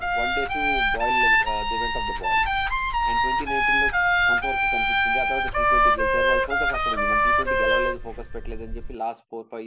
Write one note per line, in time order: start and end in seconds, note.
0.00 0.49 F5
0.49 0.98 G5
0.99 1.45 A5
1.45 2.18 A#5
2.23 2.45 A5
2.45 2.69 G5
2.69 2.92 C6
2.92 3.41 A#5
3.46 3.92 G#5
3.92 4.41 F5
4.41 5.51 G5
5.53 5.97 D5
5.97 6.46 C5
6.49 6.72 F5
6.72 6.96 D#5
6.96 7.45 D5
7.45 7.94 C5